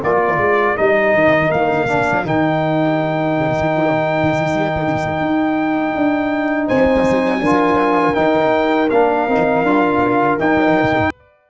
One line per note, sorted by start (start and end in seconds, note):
0.00 0.37 A#3
0.00 0.76 F4
0.00 6.66 A#4
0.00 0.77 D5
0.37 0.74 G#3
0.76 1.14 G3
0.76 1.87 D#4
0.76 1.51 D#5
1.14 1.49 D#3
1.49 2.23 A#3
1.49 2.25 F5
1.87 2.24 D4
2.24 5.20 D#3
2.24 7.42 D#4
2.24 6.68 G5
5.20 5.94 D#4
5.95 6.69 D4
6.66 7.40 C4
6.66 7.40 C5
6.66 8.14 G#5
7.40 8.14 D4
7.40 8.14 F4
7.40 11.10 A#4
8.14 8.88 D#4
8.14 8.90 D#4
8.14 8.88 G5
8.90 9.27 A#3
8.90 9.29 D4
8.90 10.38 F5
9.27 9.62 C4
9.27 9.65 D#4
9.62 10.37 D4
9.62 10.39 F4
10.39 11.10 D#4
10.39 11.10 G5